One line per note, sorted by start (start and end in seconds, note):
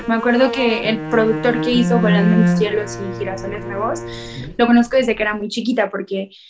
0.00 0.84 A#3
0.84 1.72 D#3
1.74 2.62 F3
2.64 4.40 A#2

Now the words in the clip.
Me acuerdo que el productor que hizo Volando en cielos y Girasoles Nuevos, lo conozco desde que era muy chiquita porque